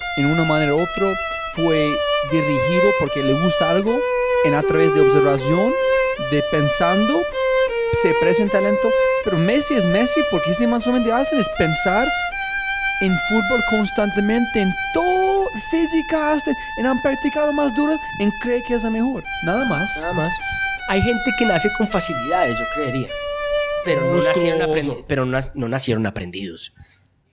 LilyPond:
\new Staff \with { instrumentName = "violin" } { \time 4/4 \tempo 4 = 78 f''4 e''4 d''4 c''4 | d''4 b'4 g'4 c''4 | d''4. c''8 ais'4 c''4 | d''2 dis''4 f''4 |
g''4 f''4 g''2 | a''1~ | a''4 g''4 a''8 g''8 fis''4~ | fis''8 e''4. d''4 c''4 | }